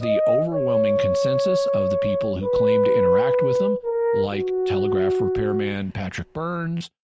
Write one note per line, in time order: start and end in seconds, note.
0.00 0.48 D#5
0.51 2.41 C#5
2.41 3.83 B4
3.83 4.31 A#4
4.32 5.76 F#4